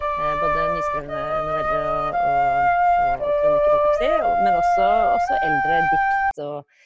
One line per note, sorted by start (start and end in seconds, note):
0.00 1.01 D5
1.07 2.11 D#5
2.11 3.17 F5
3.19 3.96 D5
3.96 4.21 D#5
4.21 5.26 F5
5.26 6.31 G5